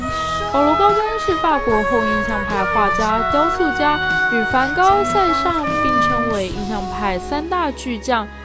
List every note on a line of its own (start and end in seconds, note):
0.00 0.51 D#5
0.51 1.03 E5
1.04 1.53 D#5
1.53 2.55 C#5
2.55 3.07 D5
3.07 3.58 E5
3.58 4.85 F#5
4.85 5.62 E5
5.62 6.39 D5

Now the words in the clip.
保罗·高更是法国后印象派画家、雕塑家，与梵高、塞尚并称为印象派三大巨匠，